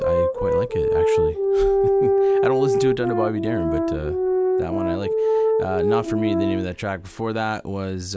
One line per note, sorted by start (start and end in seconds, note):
0.00 0.33 C5
0.35 0.68 B4
0.70 1.34 A4
1.34 2.99 G4
2.99 3.32 F4
3.33 4.00 E4
4.02 4.67 F#4
4.67 5.00 E4
5.01 5.68 A4
5.69 6.02 G#4
6.02 6.69 E4